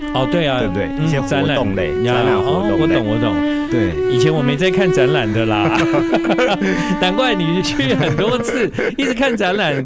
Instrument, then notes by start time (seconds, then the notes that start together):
viola
0.00 D4
0.44 C#4
1.74 F#4
2.61 E4
3.04 D4
3.68 E4
3.92 F#4
4.34 B3
4.57 F#4
5.22 E4
6.52 D4
7.85 C4
8.04 A#3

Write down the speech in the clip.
哦，对啊，对不对？一些活动类，展览活动哦，我懂，我懂。对，以前我没在看展览的啦，难怪你去很多次， 一直看展览。